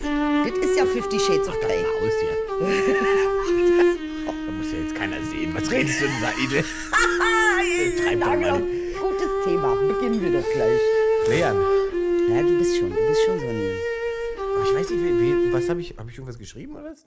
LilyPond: \new Staff \with { instrumentName = "viola" } { \time 4/4 \tempo 4 = 121 d'4 fis'4 g'4 a'4~ | a'4 g'2 f'4 | dis'1~ | dis'2 f'2~ |
f'2 g'2~ | g'8 f'8 a'2 g'4 | f'2 a'4 ais'4~ | ais'4 g'4 f'2 | }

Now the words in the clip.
Das ist ja 50 Shades of das Grey. mal aus hier. Da muss ja jetzt keiner sehen. Was redest du denn da, Idel? Treib doch mal Genau. Gutes Thema. Beginnen wir doch gleich. Playern. Ja, du bist schon, du bist schon so ein. Aber ich weiß nicht, wen, wen, was habe ich, habe ich irgendwas geschrieben oder was?